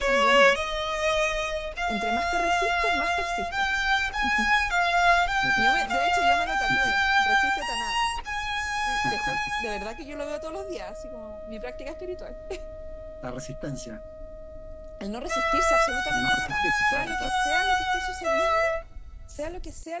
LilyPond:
\new Staff \with { instrumentName = "violin" } { \time 4/4 \tempo 4 = 102 cis''4 dis''2 f''4~ | f''2 g''4 gis''4 | f''4 g''4 f''4 g''4~ | g''4 ais''4 gis''2~ |
gis''4 dis''2.~ | dis''1~ | dis''2 e''4 fis''4 | gis''4 fis''2 e''4 | }